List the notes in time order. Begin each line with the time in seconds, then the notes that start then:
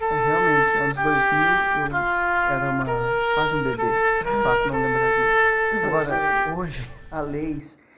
0.00 A4
0.95 G4
1.91 F4
2.86 A#4
3.77 A4
4.24 A#4
4.72 A4
6.09 G4